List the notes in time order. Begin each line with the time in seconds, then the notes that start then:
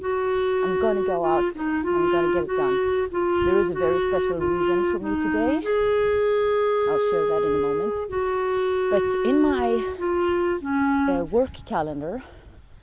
0.00 F#4
1.20 F4
1.55 D#4
1.83 F4
2.45 F#4
3.11 F4
3.71 F#4
4.37 F4
4.99 D#4
5.62 G#4
8.08 F#4
9.98 F4
10.60 C#4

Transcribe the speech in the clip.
I'm to go out and I'm to get it done. There is a very special reason for me today. I'll share that in a moment. But in my uh, work calendar,